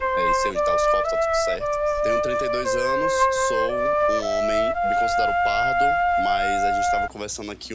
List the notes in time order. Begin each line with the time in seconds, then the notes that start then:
0.00 C5
0.54 D5
1.04 E5
1.59 D5
2.64 C5
3.68 D5
4.21 E5
4.73 F5